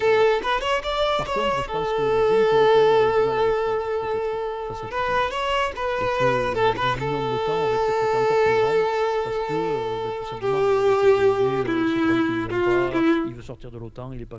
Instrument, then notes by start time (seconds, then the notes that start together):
violin
0.00 A4
0.42 B4
0.61 C#5
0.83 D5
1.26 C#5
1.67 A4
4.90 B4
5.30 C#5
5.76 B4
6.54 A4
6.76 B4
6.99 A4
10.40 G4
11.66 E4
12.50 F4
12.92 E4